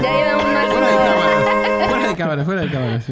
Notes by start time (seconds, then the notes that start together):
0.00 G#3 D#4 C5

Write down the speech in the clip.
Ya llevamos más Fuera de cámaras. Fuera de cámaras, fuera de cámaras.